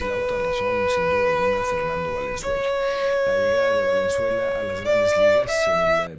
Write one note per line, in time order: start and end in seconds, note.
0.00 2.40 B4
2.42 4.84 C#5
4.84 5.45 D5
5.47 6.07 E5